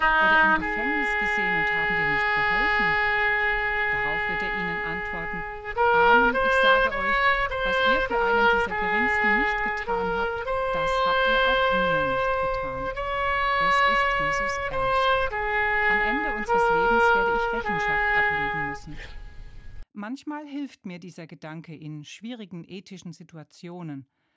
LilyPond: \new Staff \with { instrumentName = "oboe" } { \time 4/4 \tempo 4 = 102 dis'4 gis'2.~ | gis'1~ | gis'4.~ gis'16 ais'4 c''4 cis''16~ | cis''8. c''4 ais'4 gis'4~ gis'16~ |
gis'8. ais'4 c''2~ c''16~ | c''2 cis''2~ | cis''4 c''4 gis'2 | ais'2 gis'2 | }